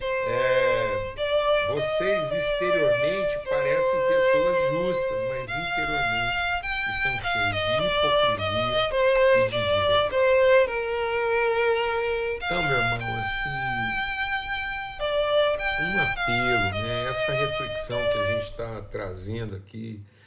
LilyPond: \new Staff \with { instrumentName = "violin" } { \time 4/4 \tempo 4 = 104 c''2 d''4 dis''4 | d''2 c''2~ | c''4. f''2 g''8~ | g''8 f''8 dis''8 d''4 dis''4 c''8~ |
c''8 d''4 c''4 ais'4.~ | ais'4. f''4 g''4.~ | g''2 d''4 g''4 | f''4 dis''2 d''4 | }